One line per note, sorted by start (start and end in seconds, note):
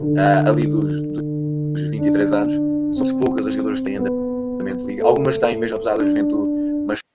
0.00 1.97 D3
1.97 2.96 D4
2.96 3.96 C4
3.98 4.97 B3
4.97 5.96 A3
5.96 6.95 D4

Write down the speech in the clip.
uh, ali dos, dos 23 anos. São poucas as jogadoras que têm andamento de liga. Algumas têm, mesmo apesar da juventude, mas